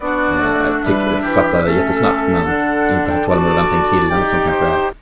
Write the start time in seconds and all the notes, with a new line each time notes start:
0.00 B3 D4 F#4 D5
0.39 A3
0.80 G3 B4 E5
1.22 E3 G4
1.64 A3 C#4 A4
2.44 D3 D4 F#5
3.08 G5
3.27 F#4 D5 A5
4.09 D#4 G4 G5
4.49 C5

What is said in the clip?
eh, tyck, fatta jättesnabbt men inte har tålamod att vänta in killen som kanske